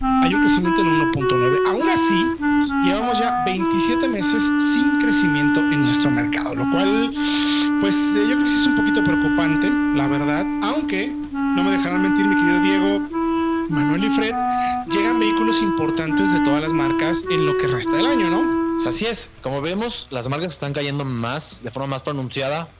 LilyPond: \new Staff \with { instrumentName = "clarinet" } { \time 4/4 \tempo 4 = 101 c'8 d'8 e'4 fis'4 e'4 | d'8 cis'8 b4 e'4 d'4~ | d'2. cis'4 | d'1~ |
d'2. cis'4 | d'2 e'4 d'8 cis'8 | b4 e'2 d'4 | e'4 fis'4 e'2 | }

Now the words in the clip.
hay un crecimiento en 1.9. Aún así, llevamos ya 27 meses sin crecimiento en nuestro mercado, lo cual, pues eh, yo creo que sí es un poquito preocupante, la verdad, aunque no me dejarán mentir, mi querido Diego, Manuel y Fred, llegan vehículos importantes de todas las marcas en lo que resta del año, ¿no? Así es, como vemos, las marcas están cayendo más, de forma más pronunciada.